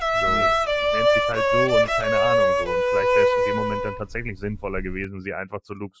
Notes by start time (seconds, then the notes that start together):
0.00 E5
0.66 D5
1.35 C#5
1.69 D5
1.88 E5
2.02 C#5
2.65 B4